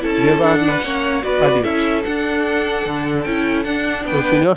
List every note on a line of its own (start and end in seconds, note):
0.00 0.42 C#4
0.00 0.40 E4
0.00 0.62 A4
0.00 0.43 A5
0.41 0.81 D4
0.41 0.82 D4
0.41 1.23 F#5
0.67 0.84 B4
0.82 1.23 A#3
0.82 1.21 C#4
0.82 1.23 C#5
1.21 1.63 B3
1.21 1.62 F#4
1.21 1.63 B4
1.21 1.63 D5
1.62 2.04 C#4
1.62 2.02 E4
1.62 4.04 A4
1.62 2.02 E5
2.02 3.25 D4
2.02 2.85 D4
2.02 3.22 F#5
2.85 3.25 D3
3.22 3.65 C#4
3.22 3.65 E4
3.22 3.63 G5
3.63 4.44 D4
3.63 4.04 D4
3.63 4.04 F#5
4.04 4.44 B3
4.04 4.44 B4
4.04 4.44 G5